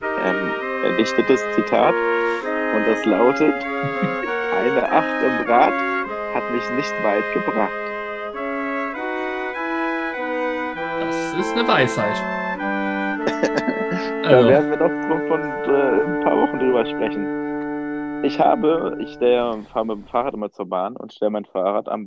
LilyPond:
<<
  \new Staff \with { instrumentName = "trumpet" } { \time 4/4 \tempo 4 = 99 dis''2. cis''4 | dis''4 f''2 fis''4 | gis''4 f''4 dis''2~ | dis''4.~ dis''16 e''4 fis''4 gis''16~ |
gis''8. fis''4 g''2 a''16~ | a''8. g''4 e''2 fis''16~ | fis''1~ | fis''1 | }
  \new Staff \with { instrumentName = "trumpet" } { \time 4/4 ais'4 c''2 ais'4 | gis'2 cis''2 | dis''4 cis''4 c''2~ | c''4.~ c''16 cis''4 b'4~ b'16~ |
b'2~ b'8. c''4~ c''16~ | c''8. b'4 a'2~ a'16~ | a'1~ | a'1 | }
  \new Staff \with { instrumentName = "clarinet" } { \time 4/4 g'2 gis'4 f'4 | dis'4 cis'4 gis'4 ais'4 | dis'4 f'8 fis'8 gis'2~ | gis'2~ gis'8. fis'4 e'16~ |
e'8. dis'4 e'2 a16~ | a8. d'2 cis'4 d'16~ | d'1~ | d'1 | }
  \new Staff \with { instrumentName = "bassoon" } { \time 4/4 dis'4 c'4 gis4 ais4 | c'4 cis'4. c'8 ais4 | c'4 cis'4 gis2~ | gis4.~ gis16 cis'4 dis'4 e'16~ |
e'8. b4 e4 a4 fis16~ | fis8. g4 a2 d16~ | d1~ | d1 | }
>>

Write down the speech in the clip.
ähm, erdichtetes Zitat und das lautet: Eine Acht im Rad hat mich nicht weit gebracht. Das ist eine Weisheit. da Also, werden wir noch drum von äh, ein paar Wochen drüber sprechen. Ich habe, ich fahre mit dem Fahrrad immer zur Bahn und stelle mein Fahrrad am